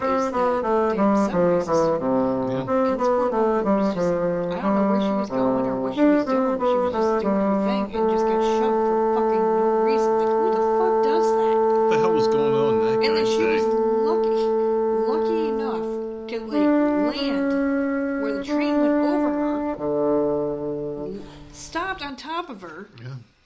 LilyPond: \new Staff \with { instrumentName = "bassoon" } { \time 4/4 \tempo 4 = 91 c'8 b8 a8 g8 f8 e8 c4 | c'8 b8 a8 g8 f4 g4 | c4 d'8 c'8 b8 a8 g4 | a1~ |
a1~ | a1~ | a4 d'4 cis'2 | d'2 d2 | }